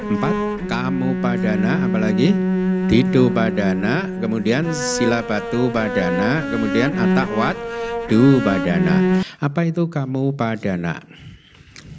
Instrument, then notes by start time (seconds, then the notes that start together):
cello
0.00 G#3
0.60 F#3
4.63 B3
5.18 A#3
5.78 B3
6.37 C#4
6.92 F#3
7.24 G#3
7.51 A#3
8.11 C#4
8.68 F#3